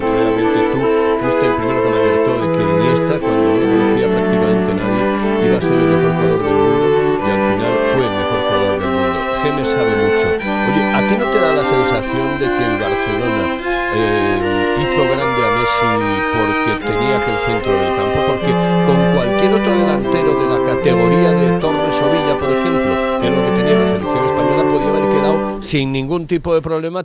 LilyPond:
<<
  \new Staff \with { instrumentName = "violin" } { \time 4/4 \tempo 4 = 75 a'4. b'8 c''4 b'4 | a'2 b'8 a'8 g'4 | a'4 b'8 c''8 d''4 e''4 | fis''4 g''4 e''8 f''8 g''4~ |
g''4 gis''4 ais''4 f''4 | g''4 f''4 dis''4 d''4~ | d''4 c''2 d''4 | e''4 d''4 c''4 b'4 | }
  \new Staff \with { instrumentName = "viola" } { \time 4/4 e'4 a'8 gis'8 a'4 gis'4 | e'4 d'2 e'8 g'8~ | g'8 fis'8 g'2. | a'4 b'4 g'4 c''4~ |
c''2 ais'8 c''8 d''4 | dis''4 c''2. | b'4 g'4 a'4 g'4~ | g'4 a'4 g'8 fis'8 g'4 | }
  \new Staff \with { instrumentName = "saxophone" } { \time 4/4 c'8 d'8 e'2. | c'8 b8 a4 g8 a8 b4 | d'2. c'4~ | c'4 d'4 c'8 d'8 e'8 f'8 |
g'8 e'8 f'2 ais'4~ | ais'4 gis'4 g'4 gis'4 | g'8 f'8 e'4 f'4 d'4 | c'4. a8 d'2 | }
  \new Staff \with { instrumentName = "cello" } { \time 4/4 a8 b8 c'8 b8 a4 e4 | a8 g8 fis4 g8. fis16 e4 | d4 g8 a8 b4 c'4 | a4 g4 c'4. d'8 |
e'8 c'8 f'8 dis'8 d'8 c'8 ais4 | dis'4 gis8 ais8 c'4 f4 | g4 c4 f4 b4 | c'4 fis4 d4 g4 | }
>>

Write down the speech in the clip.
realmente tú fuiste el primero que me alertó de que Iniesta, cuando no lo conocía prácticamente nadie, iba a ser el mejor jugador del mundo y al final fue el mejor jugador del mundo. Gemes sabe mucho. Oye, ¿a ti no te da la sensación de que el Barcelona eh, hizo grande a Messi porque tenía aquel centro del campo? Porque con cualquier otro delantero de la categoría de Torres o Villa, por ejemplo, que es lo que tenía la selección española, podía haber quedado sin ningún tipo de problema